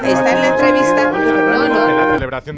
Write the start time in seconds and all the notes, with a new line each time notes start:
0.00 C4 D#4 C5 G#5
0.58 D4 F4
1.11 D#4 G4 A#4 G5
1.69 F4